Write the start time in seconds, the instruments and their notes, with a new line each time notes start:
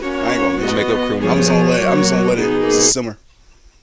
0.00 cello A#3, viola C#4, violin F#4 C#5
0.59 cello B3, viola B3, violin D#5
1.20 cello F3, violin G#4 C#5
1.74 cello F#3, viola A#3, violin F#4
2.33 cello B2, viola B3, violin D#4 G#4
2.62 viola A#3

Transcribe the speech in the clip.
I ain't gonna mention it. makeup crew, I'm just gonna let I'm just gonna let it just simmer.